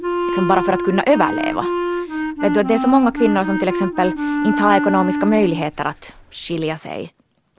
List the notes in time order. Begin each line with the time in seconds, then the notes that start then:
0.00 F4
1.07 D#4
1.58 F4
2.06 D#4
2.36 D4
2.60 C4
3.12 D4
3.39 D#4
3.66 F4
3.91 D#4
4.15 D4